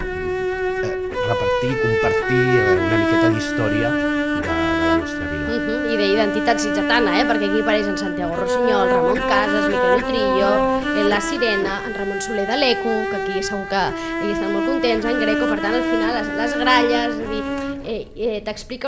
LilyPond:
\new Staff \with { instrumentName = "cello" } { \time 4/4 \tempo 4 = 108 fis'2 b'4 a'4 | fis'4 e'4 d'2 | e'4 d'2.~ | d'2. b4~ |
b8 c'8 d'8 b8 c'4. d'8 | e'8 f'8 g'2.~ | g'4 e'2 d'4 | e'4 d'2 cis'4 | }